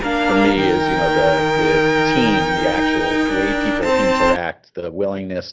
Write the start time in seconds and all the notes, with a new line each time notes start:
0.00 A#3 D4 A#4 F5
0.56 D#3 D#4 G5
2.73 D#4
3.29 D4
3.81 C4 C5 A5